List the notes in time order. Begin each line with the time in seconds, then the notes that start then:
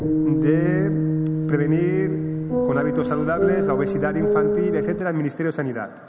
0.00 D#3
2.49 B3
3.36 G3
4.18 G#3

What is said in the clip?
de prevenir con hábitos saludables la obesidad infantil, etcétera, el Ministerio de Sanidad.